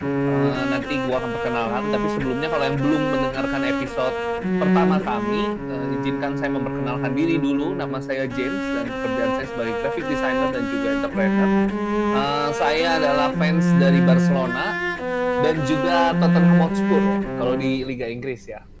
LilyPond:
\new Staff \with { instrumentName = "cello" } { \time 4/4 \tempo 4 = 108 cis4 cis'8 c'8 ais4 gis4 | ais4 c'4 cis'4 ais4 | fis4 gis4 cis2~ | cis2. cis'4 |
c'4 ais4 c'4 cis'4 | g4 gis4 ais4 c'4 | f2 f'4 b4 | c'4 f4 g4 c4 | }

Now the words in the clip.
Uh, nanti gua akan perkenalkan, tapi sebelumnya kalau yang belum mendengarkan episode pertama kami, uh, izinkan saya memperkenalkan diri dulu. Nama saya James dan pekerjaan saya sebagai graphic designer dan juga entrepreneur. Uh, saya adalah fans dari Barcelona dan juga Tottenham Hotspur ya kalau di Liga Inggris ya.